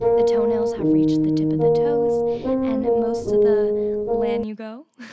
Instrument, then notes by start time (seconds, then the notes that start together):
tuba
0.00 A#3
0.79 D#3
1.58 A#3
2.44 C4
2.84 A#3
3.26 G#3
4.07 A#3